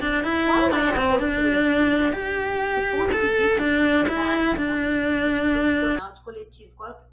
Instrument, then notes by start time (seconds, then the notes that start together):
cello
0.00 D4
0.23 E4
0.71 D4
0.96 C4
1.19 D4
2.13 G4
3.12 A4
3.58 D4
4.08 E4
4.57 D4